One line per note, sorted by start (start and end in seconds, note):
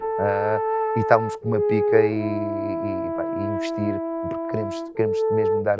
0.00 1.41 A4
1.42 2.11 G#4
2.11 4.94 E4
4.95 5.65 A4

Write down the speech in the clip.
uh, e estávamos com uma pica e, e, pá, e, investir porque queremos, queremos mesmo dar